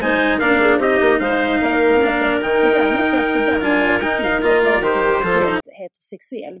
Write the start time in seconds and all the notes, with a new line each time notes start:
0.00 G#3 D#4 C5 G#5
0.38 A#3 D4 A#4 F5
0.60 G#4
0.78 C4 D#4 G4 D#5
1.01 A#3
1.19 G#3 C5 F5
1.60 A#3 A#4
2.01 D4
2.41 D#3 D#4 G5
3.60 D4 F4 G#5
4.00 D#4 G5
4.22 F5
4.42 A#3 F4 D#5
4.64 D5
4.80 D#3 G4 C5
5.22 F3 F4 A4
5.43 D#4